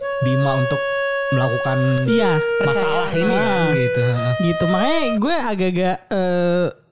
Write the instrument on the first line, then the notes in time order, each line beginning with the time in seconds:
clarinet
0.00 C#5
2.05 A#4
3.11 B4
4.14 D#5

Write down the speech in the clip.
Bima untuk melakukan Iya. masalah ini kan Ah. gitu. Gitu. Makanya gue agak-agak eh,